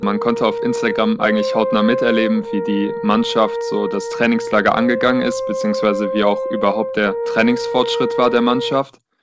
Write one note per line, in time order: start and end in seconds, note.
0.00 1.18 A#4
1.18 2.34 C5
2.34 4.69 A#4
4.70 7.03 C5
7.03 8.79 A#4